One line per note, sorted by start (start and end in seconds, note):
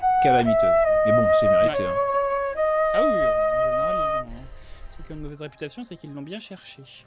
0.00 0.43 F#5
0.44 0.85 E5
0.85 1.70 D#5
1.71 2.55 C#5
2.55 4.26 D#5